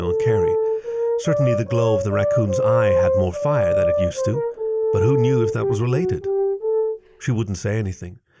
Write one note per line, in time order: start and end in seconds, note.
0.00 0.82 A4
0.84 1.24 A#4
1.24 1.65 D5
1.65 2.06 C#5
2.09 2.47 D5
2.47 3.29 C5
3.32 4.14 D5
4.15 4.33 C5
4.33 4.53 A#4
4.56 5.58 A4
5.58 5.79 G4
5.79 6.20 F#4
6.20 6.60 G4
6.60 7.01 A4